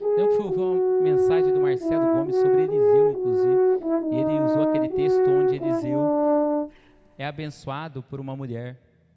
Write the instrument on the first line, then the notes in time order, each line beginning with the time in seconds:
horn
0.00 G#4
0.46 F#4
1.80 E4
2.25 F#4
2.67 G#4
3.13 F#4
3.81 E4
4.01 D#4
4.89 F#4
5.60 E4
5.81 D4